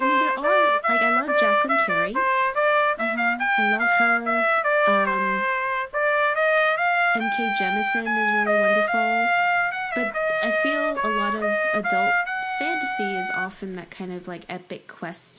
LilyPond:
\new Staff \with { instrumentName = "trumpet" } { \time 4/4 \tempo 4 = 142 c''4 d''4 e''4 d''4 | e''8 d''8 c''4 d''4 e''8 f''8 | g''4 f''4 e''4 d''4 | c''2 d''4 dis''4 |
f''4 g''2 gis''4 | dis''4 f''2 fis''8 e''8 | dis''2 cis''4 dis''4 | f''4 fis''2. | }